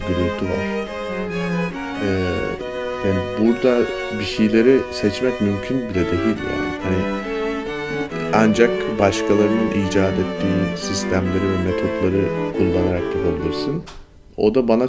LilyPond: <<
  \new Staff \with { instrumentName = "violin" } { \time 4/4 \tempo 4 = 139 dis''2. gis''4 | fis''2 dis''2 | fis''2 dis''2~ | dis''4.~ dis''16 e''4 fis''4 e''16~ |
e''4.~ e''16 fis''4 e''8 d''8.~ | d''8. cis''2 d''4~ d''16~ | d''2 e''4 c''4 | b'4 a'4 g'4 fis'4 | }
  \new Staff \with { instrumentName = "violin" } { \time 4/4 c''4 ais'4 c''4 cis''8 b'8 | ais'8 dis''8 cis''4 b'2 | cis''2 b'2~ | b'4.~ b'16 a'8 g'8 fis'4 b'16~ |
b'8. a'2 gis'4 a'16~ | a'1~ | a'4 g'8 f'8 e'2~ | e'8 d'8 cis'8 d'8 e'8 cis'8 d'4 | }
  \new Staff \with { instrumentName = "viola" } { \time 4/4 gis'4 ais'4 gis'2 | cis'4 fis'2.~ | fis'1~ | fis'4.~ fis'16 e'4 d'4~ d'16~ |
d'8. cis'4 d'8 cis'8 b4 fis'16~ | fis'8. e'2 d'8. c'8 | b8. a16 b2 a4 | gis4 e4 a2 | }
  \new Staff \with { instrumentName = "cello" } { \time 4/4 gis4 g4 gis8 fis8 f4 | ais8 gis8 ais4 b2 | ais2 b2~ | b4.~ b16 cis'4 d'4 g16~ |
g8. a4 d4 e4 fis16~ | fis16 gis8 a4 g4 fis4~ fis16 | f4 g4 gis4 a4 | e4 a,8 b,8 cis8 a,8 d4 | }
>>